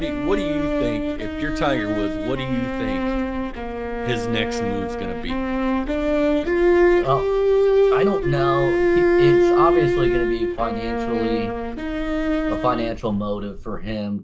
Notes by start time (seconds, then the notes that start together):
0.00 D4
1.19 D#4
2.34 C4
3.55 A#3
5.27 C4
5.87 D4
6.45 F4
7.05 G4
8.22 F4
10.60 A#3
11.76 D#4